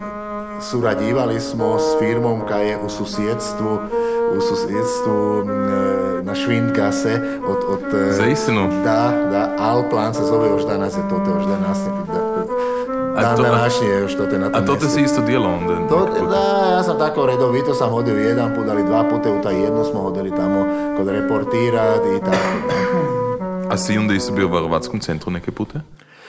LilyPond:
\new Staff \with { instrumentName = "bassoon" } { \time 4/4 \tempo 4 = 77 gis4 cis4 dis4 gis,4 | gis4 ais4 b4 c'4 | cis'4. b8 cis'8 a8 d'4~ | d'4 d4 g4. a8 |
b8 c'8 a8 b8 cis'4 d'4 | a2 b4 cis'4 | d'4 d4 d'4 cis'8 b8 | ais8 fis8 b4 fis4 b,4 | }